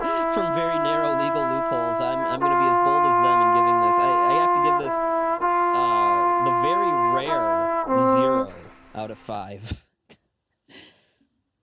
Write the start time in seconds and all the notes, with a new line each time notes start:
0.00 E4
2.40 F4
4.83 E4
5.41 F4
7.27 E4
7.86 C4